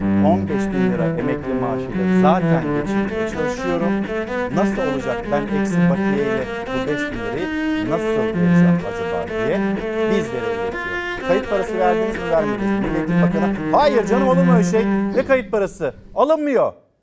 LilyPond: \new Staff \with { instrumentName = "cello" } { \time 4/4 \tempo 4 = 126 g,4 g8 fis8 e8 d8 c4 | fis4 e8 d8 g8 a8 b8 c'8 | g8 a8 b8 g8 c'8 ais8 gis8 g8 | f8 g8 a8 ais8 c'8 d'8 ais8 dis'8~ |
dis'8 a4 f4 ais4 a8 | g8 a4 ais4 f'4 c'8 | ais8 a4 ais8 gis8 g8 dis8 f8 | g8 dis8 gis8 g8 f4 g4 | }